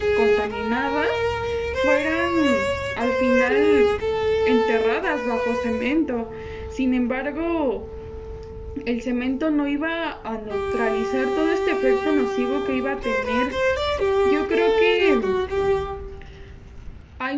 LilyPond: \new Staff \with { instrumentName = "violin" } { \time 4/4 \tempo 4 = 120 gis'4 ais'2~ ais'8 c''8 | cis''2 c''4 gis'4 | a'2 b'2 | a'1~ |
a'1~ | a'4 g'2.~ | g'2 c''8 b'8 c''8 d''8 | g'4 a'4 g'8 fis'8 g'4 | }